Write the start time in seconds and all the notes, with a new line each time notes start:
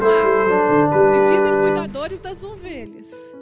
0.00 A3 E4 A4 C5
0.22 G3
0.44 F#3 D4
0.68 D3
0.90 G3 G4 B4